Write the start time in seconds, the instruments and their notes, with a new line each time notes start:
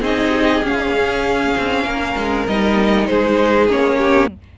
0.00 cello C4, viola D#4, violin G#4 D#5
0.62 cello C#4, viola C#4, violin F5
1.57 cello C4
1.84 cello A#3, violin A#4
2.16 cello G#3
2.47 cello G3, viola D#4, violin D#5
3.06 cello G#3, violin G#4 C5
3.68 cello A#3, viola C#4, violin C#5
3.98 violin G4